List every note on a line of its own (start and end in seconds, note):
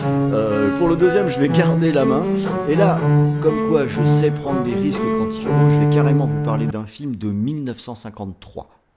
0.00 0.49 C#3
0.49 0.99 C#4
1.00 1.48 B3
1.48 1.97 E3
1.99 2.21 A3
2.21 2.46 G3
2.49 2.73 F#3
2.73 2.98 E3
3.00 3.46 D3
3.46 3.94 A3
3.94 4.44 D3
4.49 4.69 F#3
4.69 4.94 G3
4.97 5.46 A3
5.47 6.71 D3